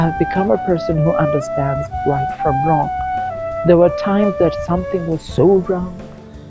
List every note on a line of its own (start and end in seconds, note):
0.00 0.47 G5
0.49 0.70 F#5
0.70 0.93 E5
0.94 1.40 D5
1.40 1.87 E5
1.88 2.35 F#5
2.38 2.83 G5
2.83 3.30 F#5
3.30 3.76 E5
3.78 4.67 D5
4.67 5.14 C#5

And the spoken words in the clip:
have become a person who understands right from wrong. There were times that something was so wrong,